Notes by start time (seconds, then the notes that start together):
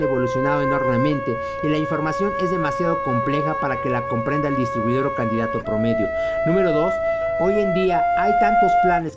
0.00 C5
1.10 C#5
5.63 E5
7.87 F5